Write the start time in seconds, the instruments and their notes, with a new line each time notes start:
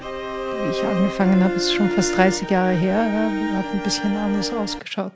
0.00 cello C4, viola G4, violin C5 D#5
1.19 cello D4, viola F4, violin F5
1.80 violin A#4
2.39 viola D#4, cello D#4, violin G5
3.61 cello A#3, viola D4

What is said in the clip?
wie ich angefangen habe, ist schon fast 30 Jahre her, hat ein bisschen anders ausgeschaut.